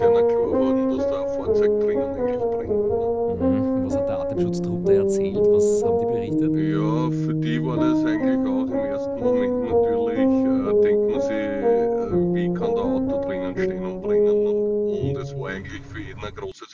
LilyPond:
\new Staff \with { instrumentName = "tuba" } { \time 4/4 \tempo 4 = 124 ais4 c'4 cis'4 gis4 | cis'8 b8 ais8 gis8 ais4 c'4 | cis'4 f4 g4 gis4 | ais4 dis2. |
dis'4 c'4 cis'4 b4 | ais4 c'4 gis4 cis'4 | ais4 f4 ais8 c'8 cis'4 | fis4 gis2 cis4 | }